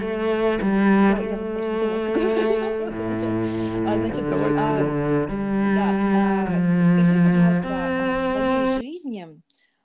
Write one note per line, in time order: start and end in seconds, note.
0.00 0.59 A3
0.61 1.16 G3
1.16 2.90 A3
2.90 4.08 A2
4.11 5.28 D3
5.28 6.45 G3
6.47 7.63 F3
7.63 8.80 C4